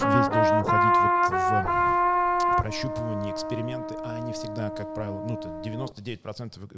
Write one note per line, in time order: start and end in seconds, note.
0.00 0.31 C#4
0.31 0.64 D#4
0.67 1.31 F4
1.31 1.64 F#4
1.66 2.64 F4
2.64 5.92 D#4